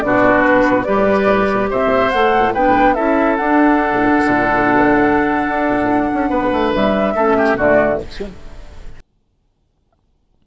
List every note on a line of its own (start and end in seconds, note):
0.00 0.87 B3
0.00 0.85 D4
0.00 0.86 F#4
0.00 0.42 D5
0.42 0.83 B4
0.83 1.71 G3
0.83 2.11 G4
0.83 1.70 B4
0.83 1.67 D5
1.70 2.13 C4
1.70 2.53 C5
1.70 2.10 E5
2.10 2.55 A3
2.10 2.55 A4
2.10 2.52 F#5
2.53 2.97 B3
2.53 2.96 D4
2.53 2.94 B4
2.53 2.94 G5
2.94 3.38 C#4
2.94 3.38 E4
2.94 6.29 A4
2.94 3.36 E5
3.36 7.15 D4
3.36 4.22 D4
3.36 6.72 F#5
4.24 5.47 D3
5.47 6.10 D4
6.14 6.30 C#4
6.29 6.51 B3
6.29 7.13 B4
6.52 6.73 A3
6.74 7.14 G3
6.74 7.58 E5
7.14 7.56 A3
7.14 7.58 C#4
7.14 7.36 A4
7.37 7.56 G4
7.56 7.99 D3
7.56 8.00 A3
7.56 7.98 F#4
7.56 8.00 D5